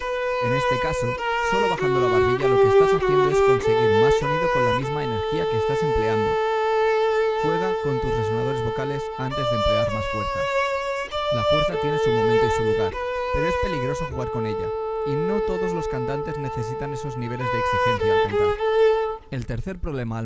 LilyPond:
\new Staff \with { instrumentName = "violin" } { \time 4/4 \tempo 4 = 100 b'2 ais'4 fis'4 | g'4 fis'8 g'8 a'4 b'4 | a'1~ | a'2.~ a'8 d''8~ |
d''8 cis''2 d''4 a'8~ | a'4. b'2 a'8~ | a'1~ | a'4 b'4 a'8 gis'8 a'4 | }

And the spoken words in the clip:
En este caso, solo bajando la barbilla lo que estás haciendo es conseguir más sonido con la misma energía que estás empleando, Juega con tus resonadores vocales antes de emplear más fuerza. La fuerza tiene su momento y su lugar, pero es peligroso jugar con ella, y no todos los cantantes necesitan esos niveles de exigencia al cantar. El tercer problema al